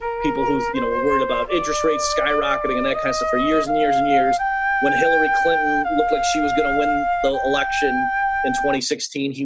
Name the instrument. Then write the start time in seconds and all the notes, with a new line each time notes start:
flute
0.00 A#4
0.73 C5
1.47 D5
2.92 D#5
3.66 F5
4.38 G5
5.84 F5
7.32 G5